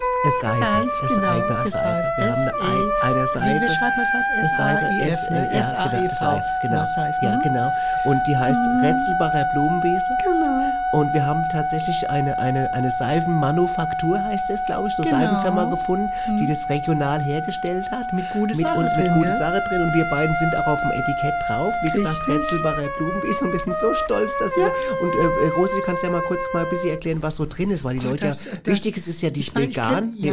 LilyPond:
\new Staff \with { instrumentName = "flute" } { \time 4/4 \tempo 4 = 71 b'8 cis''8 d''4 e''4 d''4 | g''2 fis''2~ | fis''1~ | fis''1~ |
fis''1~ | fis''2 f''2~ | f''2 dis''4 cis''4 | dis''8 cis''8 c''2. | }